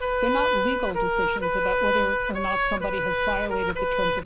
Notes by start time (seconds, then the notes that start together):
0.00 B4
0.94 A#4
1.40 B4
2.34 C#5
2.80 B4
3.49 A#4
3.75 B4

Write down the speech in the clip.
They're not legal decisions about whether or not somebody has violated the terms of